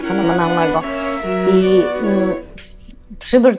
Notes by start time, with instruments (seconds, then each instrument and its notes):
0.00 cello C#4, viola E4, violin A#4 F#5
0.38 cello B3, viola D4, violin B4
0.79 cello A#3, viola C#4, violin C#5 E5
1.21 cello F#3, viola F#4, violin A#4
1.59 cello B3, violin F#4 D5
2.02 viola E4, violin C#5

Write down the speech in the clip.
fenomenalnego. I mm, przybysz